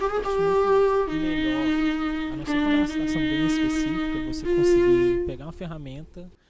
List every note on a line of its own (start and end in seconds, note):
0.00 0.11 G4
0.11 0.22 G#4
0.24 1.07 G4
1.07 2.41 D#4
2.47 2.88 D4
2.88 4.44 D#4
4.44 5.33 F4